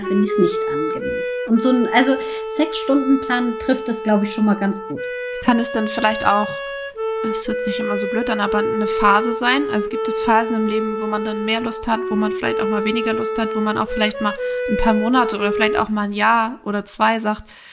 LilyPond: \new Staff \with { instrumentName = "clarinet" } { \time 4/4 \tempo 4 = 121 fis'8 gis'8 a'4 b'4 a'4~ | a'1~ | a'2 b'4 cis''4~ | cis''2 a'4 b'4~ |
b'4 a'2 gis'4 | a'1 | fis'4 a'2. | b'8 cis''8 b'4. a'8 gis'4 | }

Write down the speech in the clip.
finde ich es nicht angenehm. Und so ein, also Sechs-Stunden-Plan trifft das, glaube ich, schon mal ganz gut. Kann es denn vielleicht auch es hört sich immer so blöd an, aber eine Phase sein. Also gibt es Phasen im Leben, wo man dann mehr Lust hat, wo man vielleicht auch mal weniger Lust hat, wo man auch vielleicht mal ein paar Monate oder vielleicht auch mal ein Jahr oder zwei sagt,